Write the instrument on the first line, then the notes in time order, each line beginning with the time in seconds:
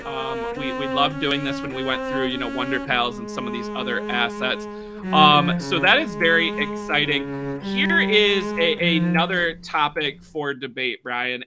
cello
0.00 A#3
0.55 C4
1.11 C#4
1.73 C4
2.31 C#4
2.88 G#3
5.02 F#3
5.35 F3
5.59 C#3
5.88 G#3
7.03 C#3
7.62 G3
8.19 G#3
8.80 F3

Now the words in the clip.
Um, we we love doing this when we went through you know Wonder Pals and some of these other assets. Um, so that is very exciting. Here is a, another topic for debate, Brian.